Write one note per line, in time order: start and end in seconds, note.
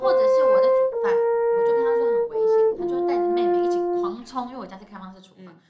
0.00 0.92 C5
0.92 2.31 A#4
2.31 2.77 A4
2.78 4.17 F4